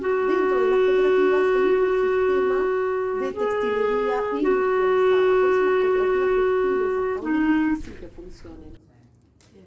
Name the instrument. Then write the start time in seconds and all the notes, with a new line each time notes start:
clarinet
0.00 F#4
3.33 G#4
4.41 F#4
7.21 D#4